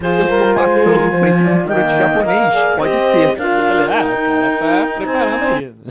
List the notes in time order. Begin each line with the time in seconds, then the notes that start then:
0.00 F3 F4 G#4 C5
0.29 G3 A#4
0.54 G#3 C5 G#5
0.85 A#4
1.11 F3 C5
1.43 D5
1.64 D#3 A#3 D#5 G5
2.22 A#3 A#4 F5
2.51 G#4 D5
2.78 C4 G4 C5 D#5
3.36 D4 F4 A#4 F5
3.89 D#4 G5
5.04 C4 C5 G#5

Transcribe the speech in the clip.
Eu tô passando em frente a um restaurante japonês, pode ser. Eu falei, ah, o cara tá preparando aí.